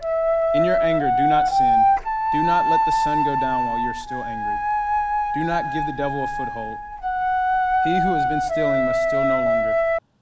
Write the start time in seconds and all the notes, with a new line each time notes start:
0.00 E5
0.99 F#5
1.50 G5
2.04 A5
4.02 G#5
7.00 F#5
8.49 E5